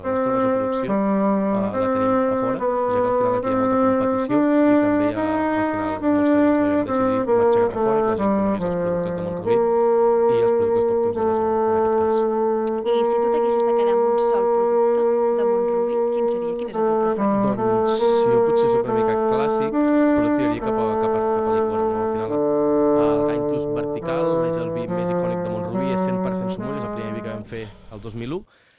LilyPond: \new Staff \with { instrumentName = "bassoon" } { \time 4/4 \tempo 4 = 70 c'4 g4 c'4 b4 | c'4 d'4 dis'4 d'4 | c'8 ais8 a8 g8 f4 ais4~ | ais4 a2 ais4~ |
ais2.~ ais8 a8 | g8 a8 ais4 a4 d'4 | a2 d2 | e4 f4 fis4 gis4 | }